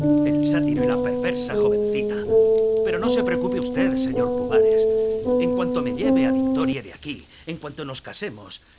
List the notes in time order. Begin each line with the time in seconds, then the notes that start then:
0.00 D4
0.76 B3
1.50 G#3
2.27 A3
3.02 B3
3.75 C4
4.15 B3
4.49 A3
5.25 B3
6.02 C4